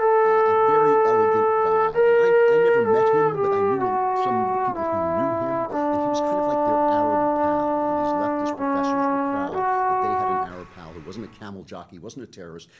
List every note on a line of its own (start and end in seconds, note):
0.00 1.90 A4
1.94 2.85 A#4
2.85 3.33 A4
3.33 3.80 G4
3.80 4.74 F#4
4.74 5.69 E4
5.71 8.57 D4
8.57 9.52 C#4
9.53 10.48 F#4